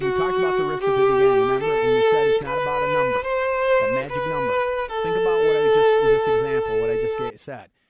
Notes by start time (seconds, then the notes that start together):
0.00 F#4
0.81 G4
1.60 A4
2.46 B4
3.22 C5
4.09 B4
4.88 A4